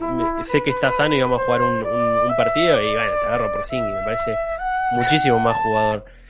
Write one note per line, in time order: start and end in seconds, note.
0.00 0.45 E4
0.47 1.36 B4
1.36 1.82 C5
1.83 2.28 D5
2.28 2.74 E5
2.74 3.65 D5
3.68 4.58 E5
4.58 5.47 F#5
5.47 5.93 A5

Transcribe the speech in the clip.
sé que está sano y vamos a jugar un, un, partido y bueno, te agarro a Porzingis, me parece muchísimo más jugador.